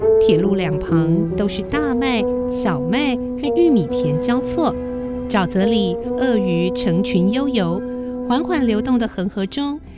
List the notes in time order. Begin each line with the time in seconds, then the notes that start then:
0.00 A3
0.43 F#3
0.88 E3
1.29 F#3
1.72 A#3
2.16 B3
3.44 A#3
3.87 B3
5.60 A#3
6.03 B3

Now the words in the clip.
铁路两旁都是大麦、小麦和玉米田交错。沼泽里，鳄鱼成群悠游，缓缓流动的恒河中。